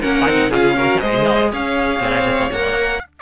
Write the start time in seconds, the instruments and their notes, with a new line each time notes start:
0.00 cello A#3, viola C#4, violin A#4 F#5
0.26 cello C4, viola D#4
0.50 cello C#4, viola F4, violin G#4 F5
0.76 viola F#4, violin A#4
0.99 cello G#3, viola G#4, violin C5 D#5
1.51 cello C#4, violin C#5 F5
1.99 cello C4
2.51 cello A#3, viola A#4, violin F#5